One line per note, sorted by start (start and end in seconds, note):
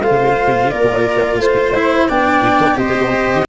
0.00 0.69 A3
0.00 1.74 F4
0.00 0.71 C5
0.00 0.69 F5
0.69 1.37 A#3
0.69 1.40 A#4
0.69 1.38 D5
1.37 2.06 A3
1.37 2.09 C5
1.37 2.08 C5
1.74 2.08 E4
2.08 2.75 B3
2.08 2.75 D4
2.08 2.77 D5
2.08 2.78 G5
2.75 3.44 C4
2.75 3.44 G4
2.75 3.45 C5
2.75 3.45 D#5